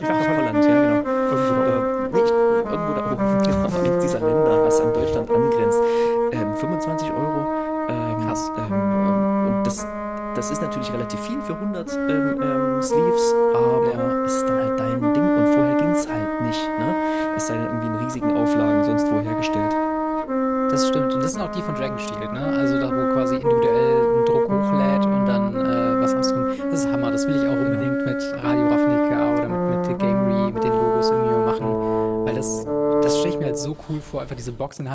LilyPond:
\new Staff \with { instrumentName = "bassoon" } { \time 4/4 \tempo 4 = 57 dis'8 d'8 c'4 ais8 gis8 g8 f8 | dis4 ais4 dis'2~ | dis'16 g4 gis2 cis'8 c'16~ | c'16 ais4 c'4 d'4 dis'8.~ |
dis'4~ dis'16 d'4 dis'4 c'8.~ | c'16 gis4 cis'8 c'8 ais4 g8.~ | g16 c'4 cis'4.~ cis'16 d'4 | f8 g8 a4 a,4 d4 | }